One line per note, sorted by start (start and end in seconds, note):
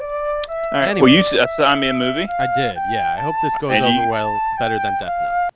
0.00 0.46 D5
0.47 0.91 E5
0.91 1.36 D5
1.38 2.26 E5
2.26 2.72 F5
2.75 3.16 G5
3.16 3.62 A5
3.68 4.11 G5
4.11 4.57 A5
4.57 5.03 G5
5.05 5.49 F5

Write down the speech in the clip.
All right. Well, you Anyways. s- assigned me a movie. I did. Yeah. I hope this goes And over you- well, better than Death Note.